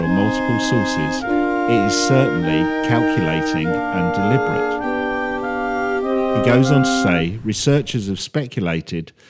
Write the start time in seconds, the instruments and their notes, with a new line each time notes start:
0.00 tuba C4, saxophone D#4, viola C5, clarinet G#5
1.21 tuba D4, saxophone F4, viola A#4, clarinet F5
2.41 saxophone D#4, tuba D#4, clarinet G5
3.61 tuba A#3, saxophone D4, clarinet F5
4.19 viola G#4
4.79 tuba B3, viola G4, clarinet G5
5.41 clarinet F5
6.02 tuba C4, saxophone C4, clarinet D#5
6.62 clarinet F5